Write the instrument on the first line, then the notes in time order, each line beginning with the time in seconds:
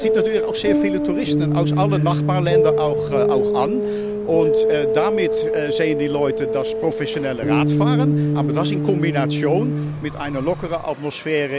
tuba
0.00 A3
0.64 D4
1.23 D3
2.48 A3
3.08 G#3
4.31 A3
7.42 D3